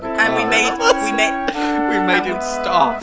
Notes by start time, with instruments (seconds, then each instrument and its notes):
0.00 bassoon C4, clarinet E4, oboe A4, flute E5
0.39 flute F#5
0.75 bassoon C#4, oboe C#5, flute G5
1.52 bassoon D4, clarinet D4, oboe A4, flute F#5
2.24 bassoon G#3, clarinet B3, oboe B4, flute E5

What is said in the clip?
the car, and we made that's- we made we made him we- stop.